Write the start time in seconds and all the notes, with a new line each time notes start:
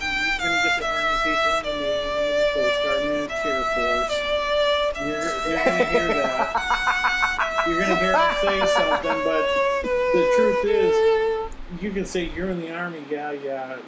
0.00 G5
0.38 F5
0.81 E5
1.63 D5
3.29 E5
4.09 D5
4.94 E5
6.56 F#5
7.39 E5
8.18 D5
9.03 C#5
9.83 B4
10.66 A4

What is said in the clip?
you're going to get the Army people and the Navy and the Coast Guard and the Chair Force. You're they're going to hear that. You're going to hear them say something, but the truth is, you can say you're in the army, yeah, yeah.